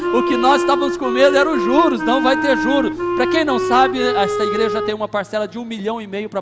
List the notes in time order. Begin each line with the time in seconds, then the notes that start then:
0.00 F4
1.00 F#4
1.49 F4
1.96 D#4
2.96 F4
3.45 F#4
3.94 G#4